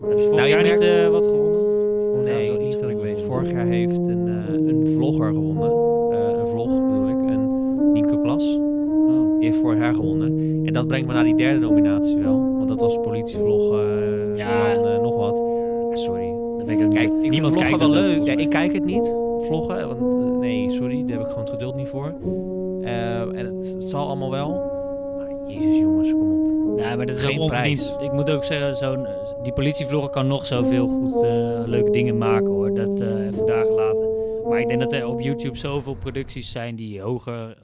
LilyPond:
\new Staff \with { instrumentName = "tuba" } { \time 4/4 \tempo 4 = 54 gis2. f4 | dis4 ais4 c'4 d'4 | dis'4 dis4 dis'8 d'8 c'8 ais8 | gis4 ais2 dis'4 |
d'4 ais4 b4 cis'4 | fis2 cis'4 dis'4 | gis4 cis'2~ cis'8 c'8 | ais8 gis8 g4 a4 ais4 | }